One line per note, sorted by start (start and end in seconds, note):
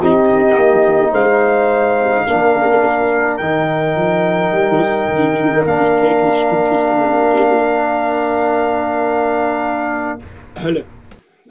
0.00 0.55 C4
0.00 2.28 D#4
0.00 1.11 G4
0.00 1.13 D#5
0.55 1.12 A#3
1.11 2.25 G#3
1.11 2.24 C5
1.11 3.37 F5
2.26 3.40 A#3
2.26 3.41 D4
2.26 10.19 A#4
3.37 3.95 D#3
3.37 5.66 D#4
3.37 5.63 G5
3.95 4.51 F3
4.51 5.08 G3
5.08 5.64 D#3
5.65 10.18 A#3
5.65 10.19 D4
5.65 10.19 F5